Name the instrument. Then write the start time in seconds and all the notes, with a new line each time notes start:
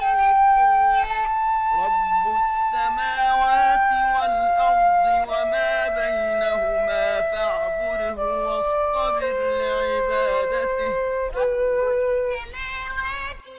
flute
0.00 G5
1.08 A5
3.16 G5
4.21 F5
5.27 E5
8.16 D5
9.21 C5
11.34 B4